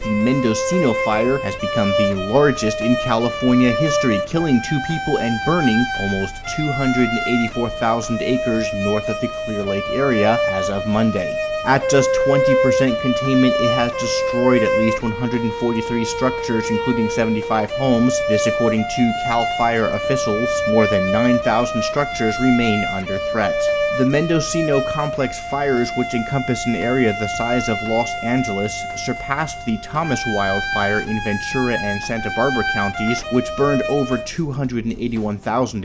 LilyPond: \new Staff \with { instrumentName = "violin" } { \time 4/4 \tempo 4 = 56 c''4. d''8 dis''4 d''4 | g''2 f''4 dis''4~ | dis''4 d''4 dis''4 c''4 | d''4 c''4 ais'2~ |
ais'8 d''4 f''4 d''4. | dis''8 f''4 d''4 dis''4 f''8~ | f''1 | g''4 gis''4 g''8. f''16 dis''4 | }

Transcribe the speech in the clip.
the Mendocino Fire, has become the largest in California history, killing two people and burning almost 284,000 acres north of the Clear Lake area as of Monday. At just 20% containment, it has destroyed at least 143 structures, including 75 homes. This, according to CAL FIRE officials, more than 9,000 structures remain under threat. The Mendocino complex fires, which encompass an area the size of Los Angeles, surpassed the Thomas wildfire in Ventura and Santa Barbara counties, which burned over 281,000